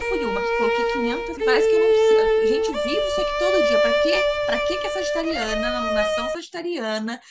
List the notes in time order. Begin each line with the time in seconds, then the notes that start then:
0.00 A#4
1.39 A4
2.73 D5
5.23 D#5
5.33 F5
5.48 D#5